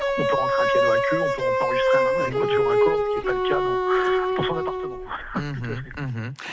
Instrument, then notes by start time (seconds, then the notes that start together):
violin
0.00 C#5
1.38 C5
2.32 G#4
3.23 F#4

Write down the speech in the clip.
on peut rentrer un piano à queue, on peut, enregistrer un, un quatuor à cordes, ce qui n'est pas le cas dans, dans son appartement. Mhm, mhm.